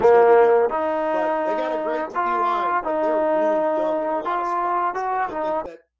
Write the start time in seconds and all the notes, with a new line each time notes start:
0.00 A#3
0.69 D#4
2.15 F4
2.83 D#4
4.24 F4
4.94 F#4
5.29 D#4